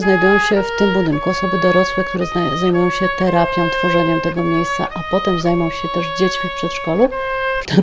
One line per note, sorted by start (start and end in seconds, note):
0.01 0.55 G#4
0.55 1.09 A#4
1.11 2.19 C#5
2.19 2.73 D#5
2.73 3.26 C#5
3.26 4.35 C5
4.35 4.89 C#5
4.89 5.44 D#5
5.44 7.08 C#5
7.11 7.64 C5